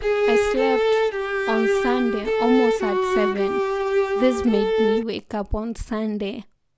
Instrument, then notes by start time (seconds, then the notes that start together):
violin
0.02 G#4
0.56 A4
1.11 G4
2.25 A4
2.80 F#4
3.36 G4
4.47 A4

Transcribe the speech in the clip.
I slept on Sunday almost at 7. This made me wake up on Sunday